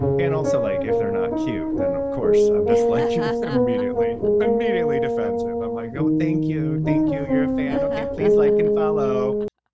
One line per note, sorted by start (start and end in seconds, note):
0.00 0.43 C#3
0.43 0.87 C#4
0.87 1.31 A#3
1.31 1.75 D#4
1.77 2.21 C#4
2.22 2.65 G#3
2.65 3.53 A#3
3.53 3.95 B3
3.95 4.17 A#3
4.21 4.41 G#3
4.41 5.95 A#3
5.95 6.83 D#3
6.86 7.07 D#4
7.07 7.27 C#4
7.27 7.71 C4
7.72 8.16 C#4
8.19 9.48 G#3